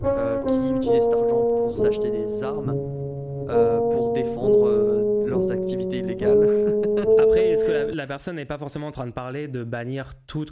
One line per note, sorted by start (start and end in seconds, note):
0.02 0.44 C#4
0.44 0.85 C4
0.85 1.74 A#3
1.78 2.65 G#3
2.65 3.51 C#3
3.51 4.40 A#3
4.42 5.30 G#3
5.31 6.20 F#3
6.20 7.03 G#3
7.03 7.92 A3